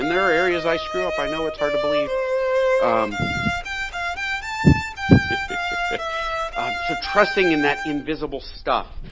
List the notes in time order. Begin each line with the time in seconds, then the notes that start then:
0.00 F5
0.50 D#5
1.58 D5
2.06 C5
3.10 F5
3.64 G5
3.92 F5
4.16 G5
4.41 A5
4.96 G5
5.48 F5
5.98 E5
6.52 F5
7.02 G5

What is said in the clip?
And there are areas I screw up. I know it's hard to believe. Um, um, so trusting in that invisible stuff,